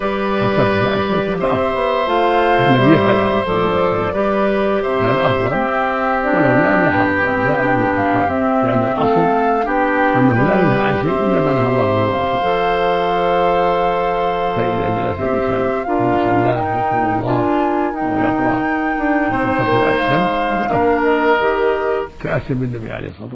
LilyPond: <<
  \new Staff \with { instrumentName = "flute" } { \time 4/4 \tempo 4 = 87 d''2 e''4 f''4 | e''4 d''2 e''4~ | e''4 d''4 g''4. f''8 | e''4 f''4 g''2 |
e''4. f''2~ f''8~ | f''2 e''4 f''4 | g''4 gis''4 g''2~ | g''4 f''4. dis''4. | }
  \new Staff \with { instrumentName = "oboe" } { \time 4/4 b'2 c''2~ | c''2 b'4 c''4 | g'1~ | g'4 a'4 g'4 b'4 |
c''1~ | c''2. ais'4~ | ais'1 | c''2 ais'2 | }
  \new Staff \with { instrumentName = "clarinet" } { \time 4/4 g'2. f'4 | g'4 a'4 g'2 | c'4 d'4. c'8 d'4 | c'2 d'4 g'4~ |
g'2 a'2~ | a'2 g'4 f'4 | dis'4 f'4 dis'2~ | dis'2 d'4 g'4 | }
  \new Staff \with { instrumentName = "bassoon" } { \time 4/4 g2 c'8 b8 a4 | g4 f4 g4 c4 | c'2 b2 | c'4 a4 b4 g4 |
c'4 c4 f2~ | f2 c'4 d'4 | dis'4 d'4 dis'4. d'8 | c'8 ais8 gis4 ais4 dis4 | }
>>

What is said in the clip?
حتى ارتفاع الشمس هذا أفضل. كان النبي يفعل عليه الصلاة والسلام. هذا أفضل. ولو نام لا حرج يعني لا أعلم حرجا لأن الأصل أنه لا ينهى عن شيء إلا ما نهى الله عنه ورسوله. فإذا جلس الإنسان في مصلاه يذكر الله أو يقرأ حتى ترتفع الشمس هذا أفضل. تأسم بالنبي عليه الصلاة